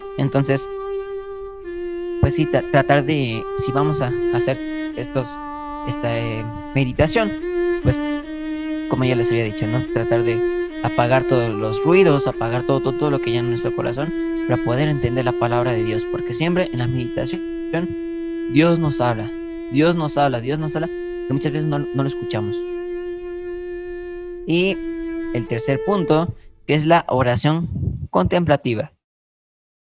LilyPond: \new Staff \with { instrumentName = "viola" } { \time 4/4 \tempo 4 = 73 g'2 f'2 | g'4 f'8 dis'8 d'2~ | d'8 dis'8 f'8 d'8 dis'4 f'8 dis'8 | f'4 dis'8 f'8 g'4 f'4~ |
f'4 e'4 f'2 | e'1~ | e'4 f'2.~ | f'2 e'4 a'4 | }